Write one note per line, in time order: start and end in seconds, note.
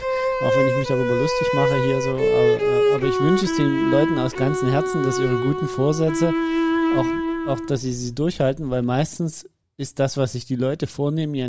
0.00 0.84 C5
0.84 2.15 B4
2.18 2.59 A4
2.59 3.01 G#4
3.01 3.44 F#4
3.44 4.31 E4
4.34 6.06 F#4
6.06 7.79 E4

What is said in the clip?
auch wenn ich mich darüber lustig mache hier so, aber, aber ich wünsche es den Leuten aus ganzem Herzen, dass ihre guten Vorsätze auch, auch, dass sie sie durchhalten, weil meistens ist das, was sich die Leute vornehmen, ja